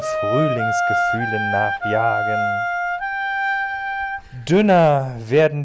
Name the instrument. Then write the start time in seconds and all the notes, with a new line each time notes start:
clarinet
0.00 D#5
0.57 F5
1.18 G5
1.80 F5
2.99 G5